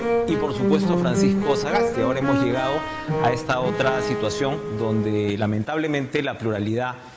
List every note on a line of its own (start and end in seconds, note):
0.00 0.28 A#3
0.29 0.56 G#3
0.56 0.83 G3
0.83 1.11 F3
1.12 1.40 G3
1.40 1.68 G#3
1.68 1.93 A#3
1.93 2.21 C4
2.22 2.50 C#4
2.53 3.08 D#4
3.08 3.64 D#3
3.64 5.31 G#3